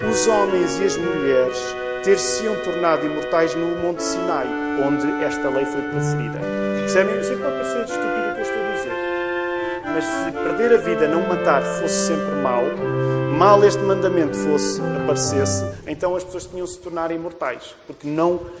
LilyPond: <<
  \new Staff \with { instrumentName = "clarinet" } { \time 4/4 \tempo 4 = 122 b'4 cis''2 dis''4~ | dis''1 | e''4 fis''2.~ | fis''4 d''2 e''4 |
f''4 g''4 a''2 | g''4 f''4 e''4 d''4~ | d''2 c''2~ | c''4 b'4 c''4 d''4 | }
  \new Staff \with { instrumentName = "clarinet" } { \time 4/4 fis'4. gis'8 ais'4 b'4~ | b'1 | a'1~ | a'4 b'2 c''4 |
b'4 c''2. | e''4 a'8 b'8 c''2~ | c''4 b'4 g'2~ | g'1 | }
  \new Staff \with { instrumentName = "clarinet" } { \time 4/4 dis'4 cis'4 fis'2~ | fis'1 | e'4 d'2.~ | d'2 g'2 |
f'4 g'4 f'2 | e'4 f'8 g'8 a'2 | g'4. f'8 e'2~ | e'4 d'4 c'2 | }
  \new Staff \with { instrumentName = "double bass" } { \time 4/4 b4 ais4 fis4 b4~ | b1 | cis'4 d'2. | d4 g2 c'4 |
d'4 e'4 f'4. e'8 | d'8 cis'8 d'4 a8 g8 f4 | g2 c2~ | c4 g4 e8 c8 g,4 | }
>>